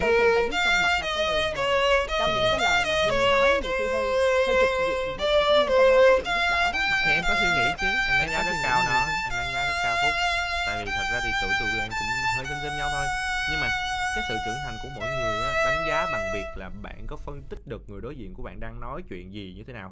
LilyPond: \new Staff \with { instrumentName = "violin" } { \time 4/4 \tempo 4 = 116 ais'4 f''4 dis''4 cis''4 | dis''4 f''8 dis''8 cis''4 c''4~ | c''2 d''4 c''4 | f''4 g''4 f''4 g''4 |
a''2 f''2~ | f''4 g''2 a''4 | fis''1~ | fis''4 e''2. | }